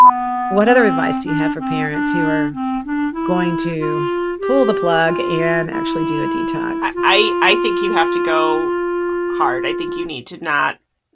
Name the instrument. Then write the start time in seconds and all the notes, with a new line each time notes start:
clarinet
0.00 B3
0.62 C4
1.23 D4
1.57 C4
1.90 D4
2.52 C4
2.84 D4
3.11 E4
3.78 F4
4.38 G4
5.04 F4
5.68 E4
6.93 F4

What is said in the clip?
What other advice do you have for parents who are going to pull the plug and actually do a detox? I, I think you have to go hard. I think you need to not